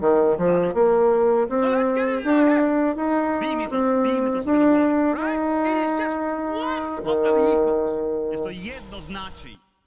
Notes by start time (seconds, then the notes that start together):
0.00 D#3
0.38 F3
0.73 A#3
1.48 C4
2.24 D4
2.96 D#4
3.70 C4
4.45 D4
5.16 D#4
7.03 D#3